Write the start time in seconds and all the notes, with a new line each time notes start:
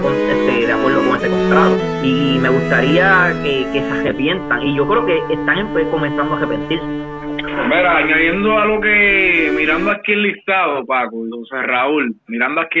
0.00 G#3 D#4 G#4 B4
0.30 F#4
0.61 A3 C#4 E4 C#5
0.91 G#3
1.18 F#3 F#4 A4 D#5
1.78 E3 B3 E5
2.35 G#4
3.50 A3 C#4 A4
4.11 D3 D4 F#5
9.08 E4
9.33 D4 F#4
9.65 C#4 E4